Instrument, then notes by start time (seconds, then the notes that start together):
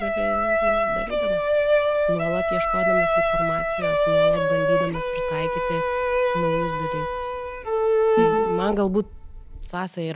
violin
0.00 E5
1.10 D5
2.19 E5
3.81 D5
4.35 C#5
4.93 B4
7.64 A4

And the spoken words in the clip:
gali nu, darydamas nuolat ieškodamas informacijos, nuolat bandydamas pritaikyti naujus dalykus. Tai mhm. man galbūt sąsaja